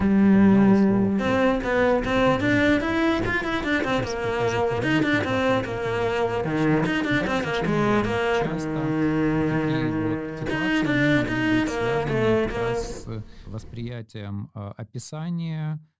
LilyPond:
\new Staff \with { instrumentName = "cello" } { \time 4/4 \tempo 4 = 149 g2. c'4 | b4 c'4 d'4 e'4 | f'8 e'8 d'8 c'8 ais2 | dis'8 d'8 c'4 ais2 |
dis4 dis'8 d'8 c'8 ais8 gis4 | ais4 dis2.~ | dis2 dis'4 d'4 | dis'4 ais4 a4 ais4 | }